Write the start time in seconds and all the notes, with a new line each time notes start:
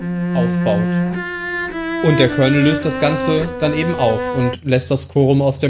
0.00 F3
1.14 F4
1.71 E4
2.27 D4
2.81 C4
3.44 B3